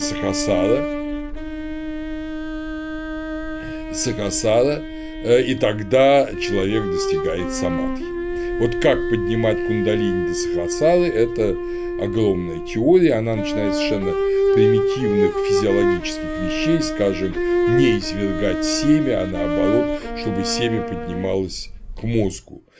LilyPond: \new Staff \with { instrumentName = "viola" } { \time 4/4 \tempo 4 = 90 d'2 dis'2~ | dis'1~ | dis'4. f'8 g'4 c'4 | f'1~ |
f'1 | d'4 g'4. gis'8 g'8 f'8 | dis'2 f'4 dis'4~ | dis'4 d'4 ais2 | }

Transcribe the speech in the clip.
Сахасара, Сахасара, э, и тогда человек достигает самадхи. Вот как поднимать кундалини до Сахасары– это огромная теория, она начинает совершенно примитивных физиологических вещей, скажем, не извергать семя, а наоборот, чтобы семя поднималось к мозгу.